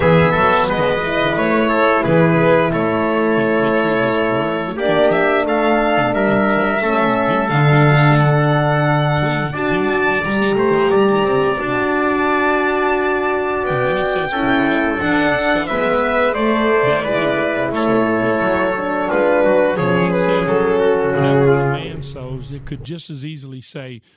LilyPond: <<
  \new Staff \with { instrumentName = "violin" } { \time 4/4 \tempo 4 = 88 e''4 dis''4 cis''4 b'4 | cis''2. d''8 e''8 | f''4 e''2 f''4 | fis''2 a''4 ais''4~ |
ais''4 a''2. | g''2 fis''4 e''4 | d''2 cis''2 | b'4 cis''8 b'8 a'4 gis'4 | }
  \new Staff \with { instrumentName = "trumpet" } { \time 4/4 gis'8 a'8 b'4. a'8 gis'4 | a'2. g'4 | a'4 ais'4 a'2~ | a'2 d''4. c''8 |
d''1~ | d''4 a'2 b'4 | c''4 b'4 a'2 | f'8 fis'8 gis'4. fis'4 f'8 | }
  \new Staff \with { instrumentName = "horn" } { \time 4/4 b4. e'2~ e'8~ | e'2. d'4~ | d'2 cis'4 d'4~ | d'2 fis'4 g'4~ |
g'4 fis'2.~ | fis'4 e'4 d'4 b4 | a4 e'2~ e'8 d'8~ | d'4 cis'2. | }
  \new Staff \with { instrumentName = "double bass" } { \time 4/4 e8 fis8 gis4 a4 e4 | a2. ais4 | a4 g4 a4 d4~ | d2 d'4 g8 a8 |
g8 c'8 d'2. | b4 cis'4 d'4 gis4 | a4 gis4 a4 fis4 | gis8 fis8 f4 fis4 cis4 | }
>>